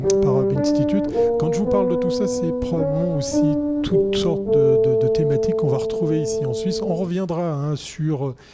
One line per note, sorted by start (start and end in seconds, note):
0.02 0.55 G3
0.55 1.10 D4
1.14 1.64 A#3
1.64 2.76 B3
2.77 3.31 C#4
3.31 3.87 D4
3.90 4.45 G3
4.45 7.09 A3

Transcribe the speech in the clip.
par Hub Institute. Quand je vous parle de tout ça, c'est probablement aussi toutes sortes de, de, thématiques qu'on va retrouver ici en Suisse. On reviendra hein, sur